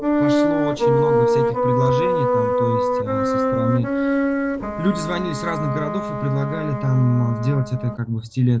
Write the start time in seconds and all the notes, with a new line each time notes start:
0.00 D4
0.79 A#3
1.53 B3
3.05 C4
3.81 C#4
4.61 G#3